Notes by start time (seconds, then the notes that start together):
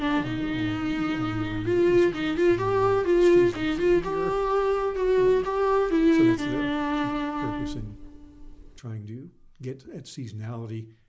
0.00 D4
0.24 D#4
1.65 F4
2.13 D#4
2.36 F4
2.58 G4
3.05 F4
3.55 D#4
3.78 F4
4.04 G4
4.95 F#4
5.44 G4
5.90 E4
6.37 D4